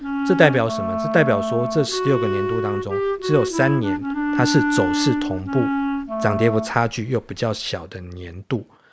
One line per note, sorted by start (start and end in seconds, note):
0.00 0.64 C#4
0.64 1.88 A3
1.88 2.84 F#4
2.87 3.19 G4
3.19 3.50 F#4
3.50 3.81 E4
3.81 3.97 D4
3.99 4.13 C#4
4.13 5.41 D4
5.43 6.06 C#4
6.06 6.70 A3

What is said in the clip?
这代表什么？这代表说，这十六个年度当中，只有三年它是走势同步、涨跌幅差距又比较小的年度。